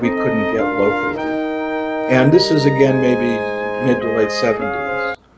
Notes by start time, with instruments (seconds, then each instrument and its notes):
0.00 tuba C4, trombone D#4, horn A4, trumpet D#5
0.57 tuba D4, trombone F4, horn A#4, trumpet F5
1.13 tuba D#4, trombone D#4, trumpet G5
2.29 tuba G3, trumpet A#5
2.85 tuba G#3, horn C5, trumpet G#5
4.00 trombone G#4, trumpet D#5
4.58 tuba C#4, horn C#5, trumpet F5
4.86 horn C5